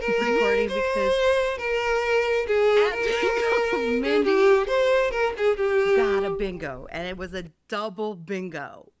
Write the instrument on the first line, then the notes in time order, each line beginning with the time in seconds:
violin
0.00 A#4
0.68 C5
1.58 A#4
2.47 G#4
2.91 A#4
4.03 G#4
4.24 G4
4.67 C5
5.11 A#4
5.37 G#4
5.57 G4